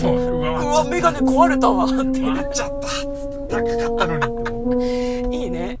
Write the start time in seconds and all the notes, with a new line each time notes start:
0.00 B3
1.19 C4
2.33 C#4
3.51 A#3
4.63 B3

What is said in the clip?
そう。うわ、うわ、メガネ壊れたわって。割っちゃった高かったのにって思う。いいね。